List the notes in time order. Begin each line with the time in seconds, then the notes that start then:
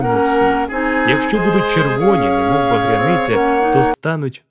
0.00 A#3 C#4 A#4 F#5
0.67 C4 D#4 G#4 G#5
1.32 G#3 G#4 C5
1.99 C#4 C#5 F5
2.97 C4
3.31 A#3 C#4 F#5
3.60 D#4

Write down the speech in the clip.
мов сніг. Якщо будуть червоні, немов багряниця, то стануть,